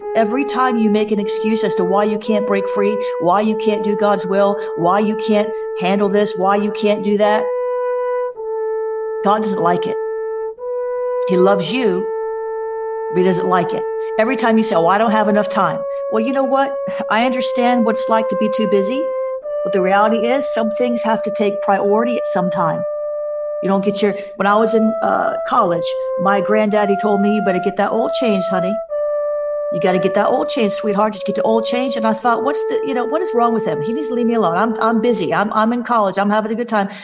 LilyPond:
\new Staff \with { instrumentName = "horn" } { \time 4/4 \tempo 4 = 54 gis'4 a'4 b'4 a'4~ | a'2~ a'8 b'4 a'8~ | a'4. b'4 a'4.~ | a'4. cis''2 c''8~ |
c''4. d''2~ d''8~ | d''2 e''4 c''4 | f''4 e''4 d''2 | cis''4 a'2. | }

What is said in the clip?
every time you make an excuse as to why you can't break free, why you can't do God's will, why you can't handle this, why you can't do that, God doesn't like it. He loves you, but he doesn't like it. Every time you say, Oh, I don't have enough time. Well, you know what? I understand what it's like to be too busy. But the reality is, some things have to take priority at some time. You don't get your, when I was in uh, college, my granddaddy told me, You better get that oil changed, honey. You got to get that oil change, sweetheart. Just get the oil change. And I thought, what's the, you know, what is wrong with him? He needs to leave me alone. I'm, I'm busy. I'm, I'm in college. I'm having a good time.